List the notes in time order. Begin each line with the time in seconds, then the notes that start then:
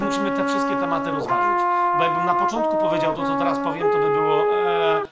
0.00 C#4
1.29 F4
2.54 D#4
3.17 C#4
3.80 G#4